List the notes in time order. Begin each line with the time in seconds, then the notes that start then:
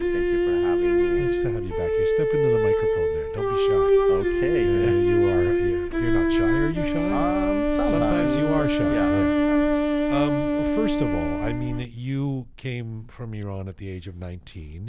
0.00 F4
1.70 A4
3.37 G4
4.21 F4
5.92 E4
6.74 D4